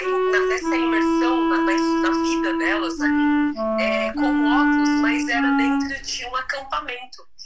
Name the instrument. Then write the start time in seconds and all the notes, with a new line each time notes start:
clarinet
0.00 F#4
0.61 E4
2.96 D4
3.53 A3
4.14 D4
5.30 C#4